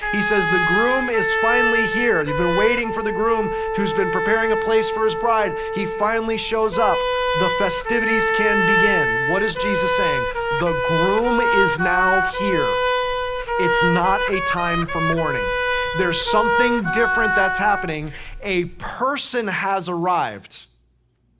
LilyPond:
\new Staff \with { instrumentName = "oboe" } { \time 4/4 \tempo 4 = 107 gis'2 a'2 | b'4 a'2.~ | a'1 | b'2 a'2~ |
a'4 b'4. ais'8 b'4 | ais'4 fis'4 b'2 | ais'4 b'8 cis''8 dis''8 cis''8 b'4~ | b'4 ais'4 fis'2 | }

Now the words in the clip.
He says, The groom is finally here. You've been waiting for the groom who's been preparing a place for his bride. He finally shows up. The festivities can begin. What is Jesus saying? The groom is now here. It's not a time for mourning. There's something different that's happening. A person has arrived.